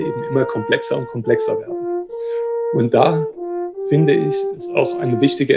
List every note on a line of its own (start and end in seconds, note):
0.00 1.22 A#4
1.24 1.66 A4
1.66 2.08 F4
2.09 2.91 A#4
2.91 3.33 A4
3.35 3.73 F4
3.73 4.56 G4
4.58 5.41 F4